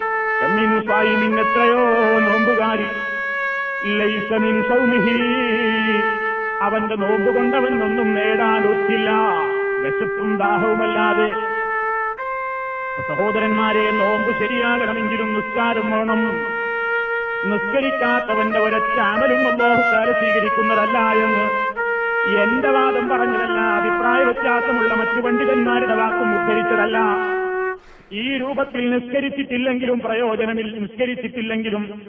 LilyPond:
\new Staff \with { instrumentName = "trumpet" } { \time 4/4 \tempo 4 = 69 a'4 b'8 cis''8 d''4 cis''4~ | cis''4 b'4 a'2 | g'1 | f'4 a'4 c''2~ |
c''2~ c''8 ais'4.~ | ais'8 dis''8 c''16 dis''16 cis''8 dis''8 f''8 dis''8 cis''8 | c''4 ais'4 gis'8 fis'8 f'4 | ais'4 gis'8 fis'8 f'4 fis'4 | }